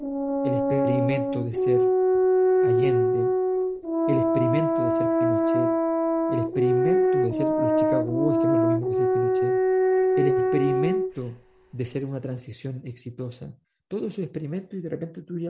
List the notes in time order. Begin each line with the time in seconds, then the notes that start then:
0.00 C#4
1.52 F#4
3.83 E4
6.52 F#4
7.29 D#4
8.07 E4
8.81 F#4